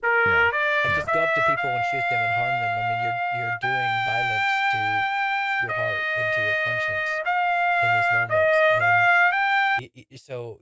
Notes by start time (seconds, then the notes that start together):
0.02 A#4
0.52 D5
1.06 E5
1.57 F5
3.61 G5
5.68 D#5
7.25 F5
8.29 D#5
8.80 F5
9.32 G5